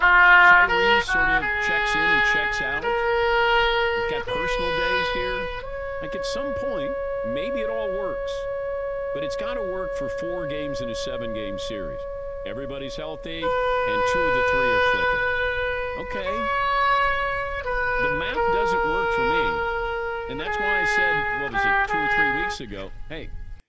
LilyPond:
\new Staff \with { instrumentName = "oboe" } { \time 4/4 \tempo 4 = 85 f'4 ais'8 fis'8 gis'2 | ais'2 b'2 | cis''1~ | cis''1~ |
cis''2. b'4~ | b'2. cis''4~ | cis''4 b'4 ais'2~ | ais'4 gis'4. g'8 gis'4 | }